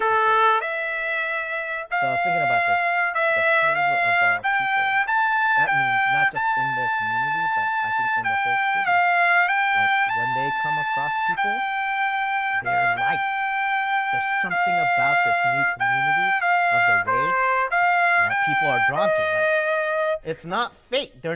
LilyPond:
\new Staff \with { instrumentName = "trumpet" } { \time 4/4 \tempo 4 = 95 a'4 e''2 f''4~ | f''4 e''4 f''4 g''4 | a''4 g''4 a''2~ | a''4 g''4 f''4 g''4 |
a''2 g''2 | f''8 g''2~ g''8 f''4~ | f''4 g''4 f''4 c''4 | f''4 g''4 dis''2 | }